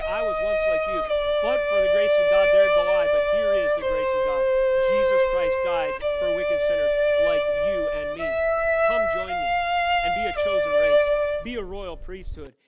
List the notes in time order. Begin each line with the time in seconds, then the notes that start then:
0.00 D#5
1.09 D5
3.81 C5
6.01 D5
8.18 E5
9.27 F5
10.36 D5